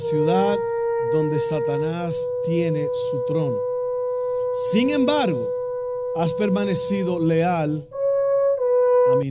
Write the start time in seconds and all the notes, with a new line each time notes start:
0.00 A#4
1.97 B4
7.91 C#5
8.57 B4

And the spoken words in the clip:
ciudad donde Satanás tiene su trono. Sin embargo, has permanecido leal a mi